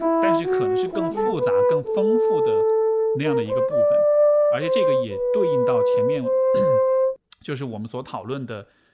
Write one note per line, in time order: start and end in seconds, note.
0.00 0.44 E4
0.44 0.90 F#4
0.93 1.14 E4
1.14 1.37 A4
1.37 1.84 B4
1.84 3.22 A4
3.22 3.45 A#4
3.48 3.70 C5
3.70 4.60 D5
4.60 5.06 C5
5.09 6.22 B4
6.22 7.14 C5